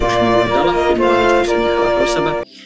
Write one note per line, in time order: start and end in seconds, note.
0.00 0.47 A#2
0.00 0.46 A#3
0.00 0.48 F4
0.00 0.72 D5
0.47 0.95 A#3
0.47 2.43 F4
0.47 0.97 A#4
0.73 0.97 D#5
0.96 1.45 A3
0.96 1.45 C5
0.96 1.47 F5
1.45 2.43 A#3
1.45 2.43 A#4
1.45 2.43 D5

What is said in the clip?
už minule dala, jednu lahvičku si nechala pro sebe.